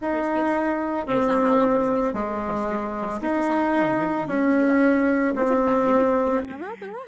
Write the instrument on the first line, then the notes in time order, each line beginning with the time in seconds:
bassoon
0.00 D#4
1.06 C4
2.13 G#3
3.21 D#4
4.27 C#4
5.35 C4